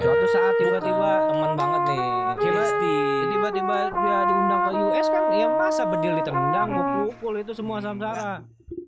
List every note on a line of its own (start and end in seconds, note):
0.00 0.79 A#4
0.80 1.57 D#4
1.57 1.96 F4
1.96 2.35 F#4
2.36 3.53 G#4
3.53 3.92 F#4
3.94 4.71 F4
4.71 6.29 D#4
6.33 6.68 F4
6.68 7.08 C#4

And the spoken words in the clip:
Suatu saat tiba-tiba teman banget nih. Ya tiba-tiba dia diundang ke US kan ya masa bedil ditendang, gua Hmm. pukul itu semua samsara.